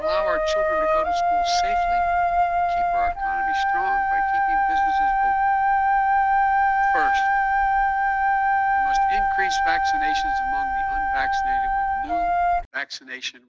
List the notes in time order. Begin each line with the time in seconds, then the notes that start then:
0.00 D#5
1.03 F5
3.14 G5
12.08 F5